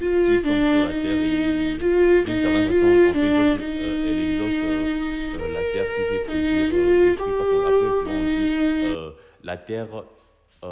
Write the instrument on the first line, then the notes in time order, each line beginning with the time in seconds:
viola
0.00 F4
0.44 D4
0.88 D#4
1.80 F4
2.27 D#4
2.69 F4
3.13 D4
3.59 D#4
5.38 A#4
6.28 D#4
6.71 F4
7.18 G4
8.06 D#4